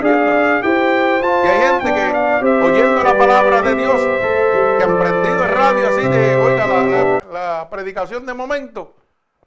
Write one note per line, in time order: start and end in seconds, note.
0.00 0.60 D4
0.00 0.60 G#4
0.00 0.62 D5
0.00 0.62 F5
0.60 1.21 E4
0.60 1.21 G4
0.60 1.83 C5
0.60 1.22 G5
1.21 1.81 F4
1.21 1.82 F4
1.21 1.79 A5
1.79 2.41 B3
1.79 2.40 D4
1.79 2.42 D5
1.79 2.09 G5
2.13 2.43 F5
2.40 3.01 C4
2.40 4.20 G4
2.40 3.01 C5
2.40 3.04 E5
3.01 3.61 G3
3.01 3.61 B4
3.01 3.62 D5
3.61 3.90 C4
3.61 5.41 C5
3.61 4.82 E5
3.90 4.20 B3
4.22 4.52 A3
4.22 5.42 A4
4.53 4.83 G3
4.84 5.44 F3
4.84 6.02 D5
5.42 6.02 G3
5.42 6.62 G4
5.42 6.02 B4
6.02 6.62 C3
6.02 6.62 C5
6.02 7.20 E5
6.62 6.91 C4
6.62 6.93 C4
6.62 7.20 G4
6.91 7.20 B3
6.91 7.20 D4